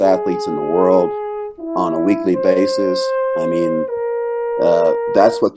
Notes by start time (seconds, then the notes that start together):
0.00 G#4
1.58 E4
2.32 C5
3.88 A#4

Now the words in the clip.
athletes in the world on a weekly basis. I mean, uh, that's what